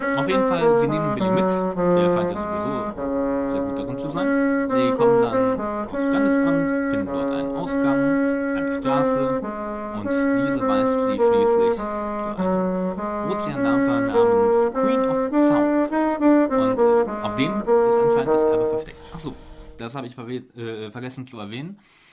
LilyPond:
\new Staff \with { instrumentName = "bassoon" } { \time 4/4 \tempo 4 = 102 cis'8 c'8 ais8 gis8 fis4 f4 | gis4 cis2 cis'4 | c'8 ais8 c'8 gis8 cis'2 | cis4 cis'2 c'4 |
gis4 cis'4 c'4 ais4 | gis4 fis4 gis4 cis'4 | ais4 c'4 d'4 dis'8 d'8 | c'8 ais8 gis4 ais4 dis4 | }